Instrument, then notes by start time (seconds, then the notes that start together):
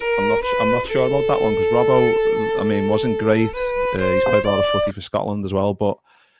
violin
0.00 A#4
0.41 B4
0.88 A4
3.53 B4
3.99 C5
4.44 D5